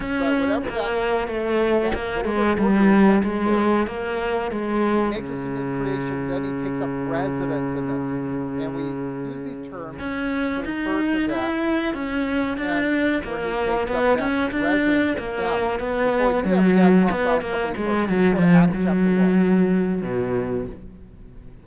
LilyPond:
\new Staff \with { instrumentName = "cello" } { \time 4/4 \tempo 4 = 93 cis'4 ais4 a4 ais8 gis8 | g4 gis4 ais4 gis4 | cis1~ | cis2.~ cis8 cis'8~ |
cis'8 dis'4 e'4 cis'4 d'8~ | d'8 ais4 b8 cis'8 d'4 ais8~ | ais8 b4 fis4 b8 ais8 gis8 | fis8 f8 fis2 b,4 | }